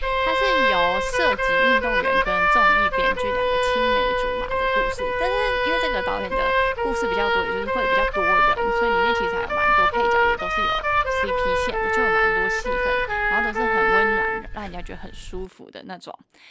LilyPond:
\new Staff \with { instrumentName = "oboe" } { \time 4/4 \tempo 4 = 133 c''2~ c''8 b'8 c''4 | b'8 c''8 d''4. c''8 b'4~ | b'2 c''4 b'4~ | b'2 c''4 ais'4~ |
ais'4 c''4 d''4 ais'4~ | ais'4 d''4 ais'4 dis''4 | d''8 c''8 b'4 a'2 | b'4 gis'4 a'2 | }